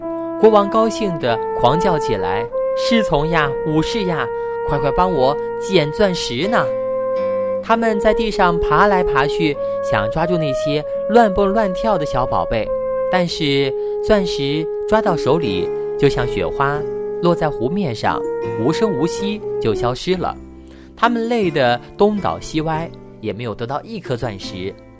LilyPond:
\new Staff \with { instrumentName = "horn" } { \time 4/4 \tempo 4 = 96 e'2 a'4. ais'8 | c''4 ais'2.~ | ais'2~ ais'16 c''4.~ c''16~ | c''16 ais'4 gis'2 cis''8.~ |
cis''16 dis''4 cis''2~ cis''8.~ | cis''16 c''4 gis'2~ gis'8.~ | gis'1~ | gis'4 ais'2 gis'8 fis'8 | }